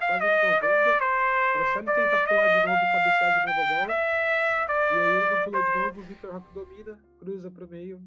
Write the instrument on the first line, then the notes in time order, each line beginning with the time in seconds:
trumpet
0.00 F5
0.20 D#5
0.61 D5
1.00 C5
1.86 D5
2.26 D#5
2.66 F5
3.46 G5
3.88 E5
4.67 D5
5.53 C5